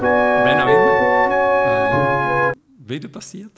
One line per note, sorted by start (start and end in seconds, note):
0.00 0.64 B3
0.00 1.90 F#4
0.00 0.63 D5
0.00 0.66 G#5
0.63 0.97 A3
0.63 2.22 C#5
0.63 1.30 A5
0.99 1.25 B3
1.25 1.89 C#4
1.25 2.54 G#5
1.90 2.54 C#3
1.90 2.54 F4
2.26 2.54 B4